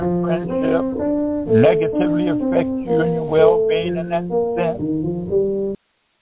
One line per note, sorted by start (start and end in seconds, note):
0.00 0.48 F3
0.48 0.96 C4
0.98 1.46 D4
1.46 1.92 A3
1.92 2.40 D4
2.40 2.87 C4
2.87 3.35 A#3
3.36 3.83 A3
3.83 4.29 F3
4.29 4.77 A#3
4.78 5.02 D#3
5.02 5.26 F3
5.30 5.75 G3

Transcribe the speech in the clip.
and friendship negatively affect you and your well-being in that sense?